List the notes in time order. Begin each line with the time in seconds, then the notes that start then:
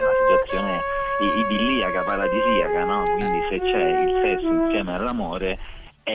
0.00 C5
0.48 C#5
2.21 C5
2.64 G#4
3.56 F#4
4.41 E4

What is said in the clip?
una situazione idilliaca, paradisiaca, no? quindi se c'è il sesso insieme all'amore è